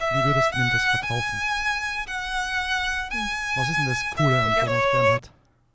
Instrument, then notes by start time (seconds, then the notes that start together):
violin
0.00 E5
0.52 F#5
1.02 G#5
2.06 F#5
3.10 G#5
4.16 E5
4.67 C#5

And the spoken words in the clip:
Wie würdest du ihm das verkaufen? Hm. Was ist denn das Coole an glaub- Thomas Bernhard?